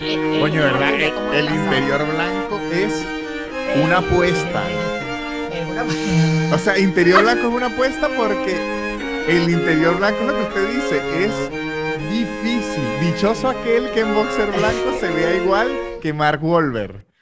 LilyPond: <<
  \new Staff \with { instrumentName = "violin" } { \time 4/4 \tempo 4 = 120 ais'4 cis''4 dis''4 f''4~ | f''4 g''2 gis''4 | g''4 f''2 g''4~ | g''2 gis''4 g''4~ |
g''4 gis''4 fis''4 f''4 | dis''4 f''2 g''4 | gis''2. dis''4 | f''4 dis''4 f''4 cis''4 | }
  \new Staff \with { instrumentName = "violin" } { \time 4/4 fis'2. b'4 | ais'2. c''4 | g'4 c''4 ais'2~ | ais'1 |
c''2 ais'4 gis'8 ais'8 | c''4 cis''8 c''8 cis''8 c''8 ais'4 | c''1 | cis''4 c''8 ais'8 c''4 ais'4 | }
  \new Staff \with { instrumentName = "viola" } { \time 4/4 dis'4 cis'4 dis'2 | d'4 dis'2.~ | dis'2 d'4 dis'4~ | dis'2 f'4 dis'4~ |
dis'2 cis'8 dis'8 f'8 fis'8 | gis'2. dis'4~ | dis'2. gis'4~ | gis'4 fis'4 f'2 | }
  \new Staff \with { instrumentName = "cello" } { \time 4/4 dis4 ais4 b4 g8 gis8 | ais4 dis4 dis'8 d'8 c'4 | ais4 gis4 ais4 dis4~ | dis2 d'4 dis'4 |
c'4 gis4 ais8 c'8 cis'4 | gis4 cis'4 cis4 dis4 | gis1 | cis'8 c'8 ais4 a4 ais4 | }
>>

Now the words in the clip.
Eh, eh, Coño, ¿verdad? Eh, el, interior blanco es una apuesta. Es una... o sea, interior blanco es una apuesta porque el interior blanco es lo que usted dice, es difícil. Dichoso aquel que en boxer blanco se vea igual que Mark Wolver.